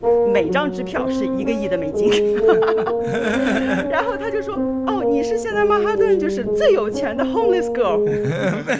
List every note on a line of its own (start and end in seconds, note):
0.02 0.47 A#3
0.47 0.94 F#3
0.96 1.44 C4
1.44 1.92 C#4
1.92 2.39 G#3
2.39 2.86 A3
2.86 3.32 A#3
3.32 3.80 C4
3.80 4.52 C#4
4.55 5.00 C4
5.00 5.48 A#3
5.50 5.94 G#3
5.94 6.42 G3
6.45 6.92 G#3
6.93 7.16 C#4
7.16 7.39 C4
7.39 7.86 A#3
7.86 8.32 G#3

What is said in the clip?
每张支票是一个亿的美金，然后他就说：“哦，你是现在曼哈顿就是最有钱的 homeless girl，